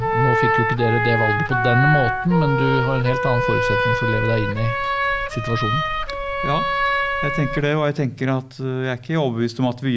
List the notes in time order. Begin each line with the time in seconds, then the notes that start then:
0.00 A4
0.78 G#4
1.49 F#4
2.30 A#4
3.04 B4
4.55 C#5
5.30 D#5
6.07 C#5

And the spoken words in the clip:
nå fikk jo ikke dere det valget på den måten, men du har en helt annen forutsetning for å leve deg inn i situasjonen. Ja, jeg tenker det, og jeg tenker at eh, jeg er ikke overbevist om at vi